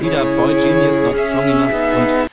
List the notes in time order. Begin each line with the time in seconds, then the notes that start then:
0.00 C#3 E4 G#4 C#5
1.12 C#4 E5
1.71 B3 D#4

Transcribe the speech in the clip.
Wieder Boy Genius, Not Strong Enough. Und